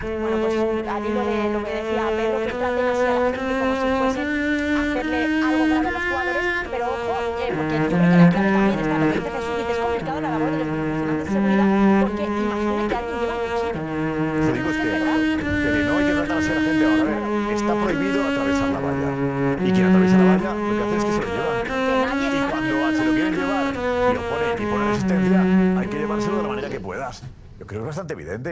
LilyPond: \new Staff \with { instrumentName = "cello" } { \time 4/4 \tempo 4 = 72 a4 gis4 a4 b4 | c'4 d'4 dis'4 f'4 | ais4 dis8 f8 g8 dis8 ais4 | dis4. g4 gis4 ais8~ |
ais8 dis4 dis'4 d'4 dis'8~ | dis'8 gis4 cis'4 cis4 fis8~ | fis8 gis4 ais8 c'8 cis'8 dis'4 | cis'8 b8 ais8 gis8 fis4 gis4 | }